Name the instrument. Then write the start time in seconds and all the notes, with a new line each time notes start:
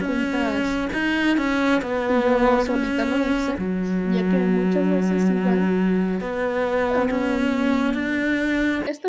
cello
0.00 C#4
0.93 D#4
1.37 C#4
1.81 B3
2.66 C#4
3.58 F#3
6.20 B3
7.10 C#4
7.93 D4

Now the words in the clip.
cuentas yo solita lo hice, ya que muchas veces igual esto